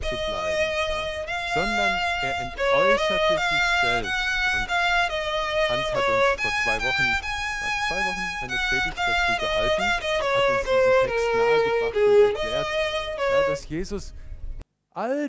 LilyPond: \new Staff \with { instrumentName = "violin" } { \time 4/4 \tempo 4 = 141 dis''2. f''4~ | f''2 cis''4 dis''4 | f''4. fis''4. f''4 | dis''2 cis''4 gis''4 |
g''4 gis''2. | fis''4 f''4 dis''4 f''8 dis''8 | cis''4 c''4 ais'2 | gis'4 dis''2 cis''4 | }